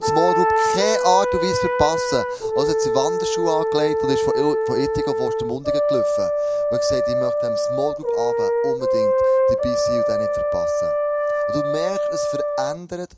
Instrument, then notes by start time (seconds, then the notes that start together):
horn
0.00 A4
0.78 B4
2.40 A4
5.64 D5
8.03 A#4
8.80 C5
9.58 D5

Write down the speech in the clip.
die Small Group keine Art und Weise verpassen. Also hat sie Wanderschuhe angelegt und ist von, von Ittigen auf Ostermundigen gelaufen. Und hat gesagt, ich möchte dem Small Group Abend unbedingt dabei sein und den nicht verpassen. Und du merkst, es verändert